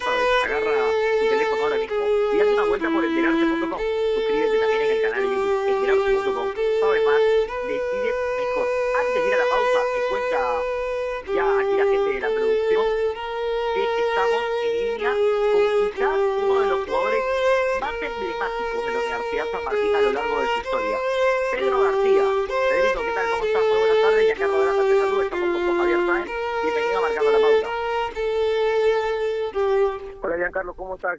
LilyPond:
\new Staff \with { instrumentName = "violin" } { \time 4/4 \tempo 4 = 64 b'8 a'4. gis'4 e'4 | a'4. g'4. a'4 | b'1 | g'4 a'4 ais'2 |
gis'4 g'4 c''4 ais'4~ | ais'4 gis'8 ais'8 c''4 g'4 | c''8 ais'8 a'4 g'4 f'4 | ais'4 a'8 ais'8 a'4. g'8 | }